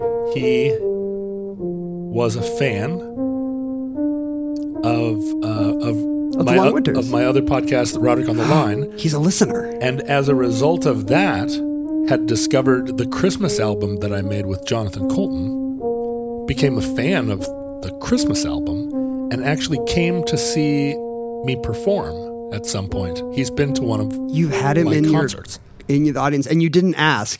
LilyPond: \new Staff \with { instrumentName = "tuba" } { \time 4/4 \tempo 4 = 76 ais8 a8 g4 f4 ais4 | c'4 d'4 dis'4 d'4 | c'4 d'4 dis'4 gis4 | ais4 c'4 d'4 dis'4 |
c'4 gis4 cis'4 c'4 | ais4 c'4 cis'4 d'4 | c'4 ais2.~ | ais4 b4 c'4 g4 | }